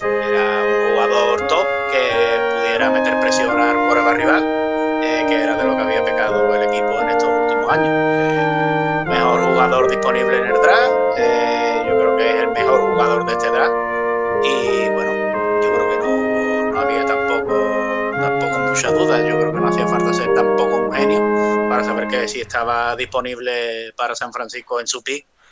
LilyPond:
<<
  \new Staff \with { instrumentName = "trumpet" } { \time 4/4 \tempo 4 = 86 dis''2 f''4 g''4 | gis''4 f''4 g''2~ | g''4 f''2 g''4~ | g''4 f''4 dis''4 f''4~ |
f''2. d''4~ | d''4 dis''4 c''4 dis''4 | f''4 dis''4 f''4 dis''4 | cis''2 c''2 | }
  \new Staff \with { instrumentName = "horn" } { \time 4/4 c''2 cis''2 | c''4 ais'2. | c''2 ais'2~ | ais'4 a'4 ais'4 c''4 |
ais'4 c''8 ais'8 a'4 ais'4~ | ais'2 gis'2~ | gis'2. fis'4 | f'4 dis'2. | }
  \new Staff \with { instrumentName = "trombone" } { \time 4/4 gis'2. ais'4 | dis'4 f'4 dis'2~ | dis'2 d'4 dis'4 | d'4 c'4 g'4 f'8 dis'8 |
d'4 c'4 f'2~ | f'4 dis'2. | cis'4 c'4 cis'8 c'8 ais4 | gis4 ais4 gis2 | }
  \new Staff \with { instrumentName = "tuba" } { \time 4/4 gis2 cis'4 ais4 | c'4 d'4 dis'4. d'8 | c'8 ais8 gis4 ais4 dis4~ | dis4 f4 g4 a4 |
ais4 a4 g8 f8 ais4~ | ais8 gis8 g4 gis8 ais8 c'4 | cis'4 gis4 cis4 dis4 | f4 g4 gis2 | }
>>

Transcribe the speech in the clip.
Era un jugador top que pudiera meter presión al quarterback rival, eh, que era de lo que había pecado el equipo en estos últimos años. Eh, mejor jugador disponible en el draft, eh, yo creo que es el mejor jugador de este draft. Y bueno, yo creo que no, hubo, no había tampoco, tampoco muchas dudas. Yo creo que no hacía falta ser tampoco un genio para saber que si estaba disponible para San Francisco en su pick,